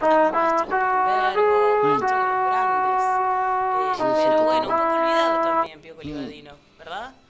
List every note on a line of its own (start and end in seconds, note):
0.01 0.33 D#4
0.33 0.66 E4
0.71 1.35 F#4
1.35 2.01 G#4
2.01 3.98 F#4
3.98 4.65 D#4
4.68 5.66 E4